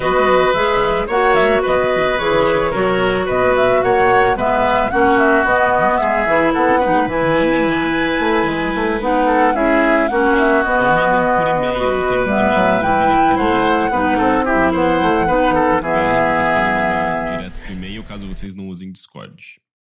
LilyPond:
<<
  \new Staff \with { instrumentName = "flute" } { \time 4/4 \tempo 4 = 110 dis''4 e''4 fis''8 e''8 dis''4 | cis''2 dis''8 e''8 fis''4 | e''4 fis''8 e''8 dis''4 e''4 | fis''4 gis''2.~ |
gis''8 fis''4 e''4 fis''8 e''8 dis''8~ | dis''2~ dis''8 e''4 g''8~ | g''8 fis''2 e''8 fis''4~ | fis''4 e''2. | }
  \new Staff \with { instrumentName = "oboe" } { \time 4/4 b'2 cis''4 b'4~ | b'4 ais'4 b'4 cis''4 | b'4 fis'2 gis'4 | a'8 b'2.~ b'8~ |
b'4 a'8 gis'4 fis'4.~ | fis'4. b'2~ b'8~ | b'8 c''4 b'8 a'8 g'8 c''4 | b'8 a'8 gis'2. | }
  \new Staff \with { instrumentName = "clarinet" } { \time 4/4 fis'4 gis'4 fis'2 | gis'4 fis'2. | b4 cis'4 b4. e'8~ | e'8 dis'8 e'2.~ |
e'8 dis'4 e'4 cis'4 b8~ | b4. fis'4 b4 e'8~ | e'4. dis'4 e'4. | dis'4 b2. | }
  \new Staff \with { instrumentName = "bassoon" } { \time 4/4 b4 gis4 ais4 b4 | e4 fis4 b4 ais4 | gis4 ais4 b4 gis8 e8 | b4 e2 a8 gis8 |
a8 b4 cis'4 ais4 b8~ | b2~ b8 g8 fis8 e8~ | e8 a4 b8 c'4 b8 a8 | b4 e2. | }
>>